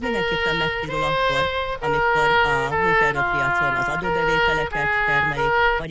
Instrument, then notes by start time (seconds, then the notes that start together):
oboe
0.02 A#4
0.88 C5
1.81 A#4
2.70 A4
3.14 F4
4.03 A#4
4.71 G#4
5.36 A#4